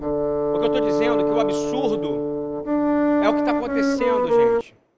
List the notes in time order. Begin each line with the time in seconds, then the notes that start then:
0.00 D3
2.64 D4
3.66 C#4
3.97 B3
4.27 A#3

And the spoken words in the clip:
O que eu estou dizendo é que o absurdo é o que está acontecendo, gente.